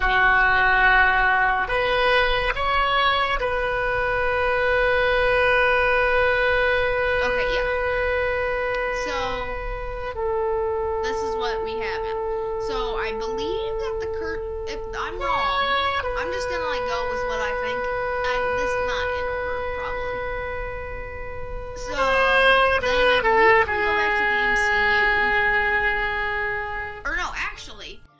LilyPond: \new Staff \with { instrumentName = "oboe" } { \time 4/4 \tempo 4 = 71 fis'2 b'4 cis''4 | b'1~ | b'1 | a'1~ |
a'2 cis''4 b'4~ | b'1~ | b'2 c''4 b'8 a'8 | gis'1 | }